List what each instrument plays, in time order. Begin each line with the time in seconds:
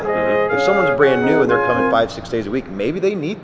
0.00 tuba G#3, trombone G#4, horn C5, trumpet D#5
0.49 tuba C#4, horn C#5, trumpet F5
0.99 trombone C#4, horn G#4, trumpet F#5
1.21 tuba C4, trombone D#4
1.48 tuba C#4, trombone F4, trumpet G#5
1.73 tuba C4, horn A#4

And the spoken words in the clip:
Mm-hmm. If someone's brand new and they're coming five six days a week, maybe they need